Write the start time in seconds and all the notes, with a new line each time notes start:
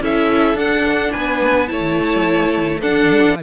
0.00 C#4 E4 A4 E5
0.54 D4 F#5
1.12 B3 B4 G#5
1.67 A3 E4 C#5 A5
2.80 D4 A4 F#5